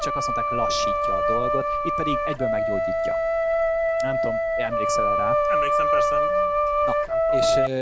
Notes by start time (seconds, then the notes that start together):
0.00 D5
2.37 E5
4.70 D5
7.07 E5